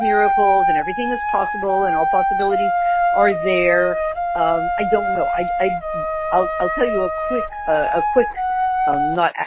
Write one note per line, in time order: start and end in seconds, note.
0.00 0.81 G5
0.81 1.64 G#5
1.67 2.49 G5
2.49 3.30 F5
3.30 4.13 D#5
4.14 5.80 F5
5.80 7.47 D#5
7.49 8.33 G#5
8.34 9.16 F#5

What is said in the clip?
miracles and everything is possible and all possibilities are there. Um, I don't know. I, I, I'll, I'll tell you a quick, uh, a quick, um, not